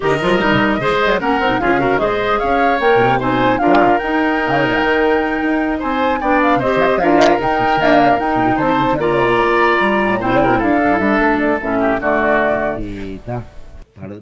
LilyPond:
<<
  \new Staff \with { instrumentName = "flute" } { \time 4/4 \tempo 4 = 150 dis''2. fis''4 | f''4 dis''4 f''4 g''4 | gis''4 f''4 g''2~ | g''2~ g''8 gis''4 g''8 |
f''8 dis''4 f''4 g''4 f''8~ | f''8 g''4 a''4 ais''4.~ | ais''4. g''4 f''4 e''8~ | e''8 d''8 e''4 d''2 | }
  \new Staff \with { instrumentName = "oboe" } { \time 4/4 ais'2 c''4 ais'4 | gis'8 ais'8 c''4 cis''2 | c''4 ais'2.~ | ais'2~ ais'8 c''4 d''8~ |
d''8 c''4 ais'2~ ais'8~ | ais'4. c''4 d''4.~ | d''4. c''8 ais'8 a'4.~ | a'4. g'8 fis'2 | }
  \new Staff \with { instrumentName = "clarinet" } { \time 4/4 g'8 f'8 dis'4 gis'4 cis'8 dis'8 | f'8 fis'8 gis'2 ais'4 | dis'4 f'4 dis'2~ | dis'2.~ dis'8 d'8~ |
d'8 g'4 f'4 dis'4 ais8~ | ais8 dis'2 f'4.~ | f'4. e'4. d'16 e'16 d'8~ | d'4 cis'4 a2 | }
  \new Staff \with { instrumentName = "bassoon" } { \time 4/4 dis8 f8 g4 gis4 ais8 c'8 | cis'4 gis4 cis'4 ais4 | c'4 d'4 dis'2 | dis4. dis'4 c'4 b8~ |
b8 c'4 d'4 dis'4 d'8~ | d'8 dis'4 c'4 ais4.~ | ais8 g4 c'4 d'4 g8 | a4 a,4 d2 | }
>>